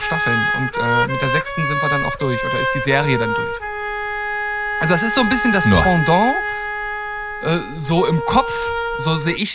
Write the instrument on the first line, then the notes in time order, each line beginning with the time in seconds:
oboe
0.00 G#4
0.73 A#4
1.07 C5
1.44 C#5
2.19 C5
2.88 A#4
3.60 G#4
7.95 A#4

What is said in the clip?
Staffeln. Und äh, mit der sechsten sind wir dann auch durch oder ist die Serie dann durch. Also das ist so ein bisschen das Ja. Pendant, äh, so im Kopf, so sehe ich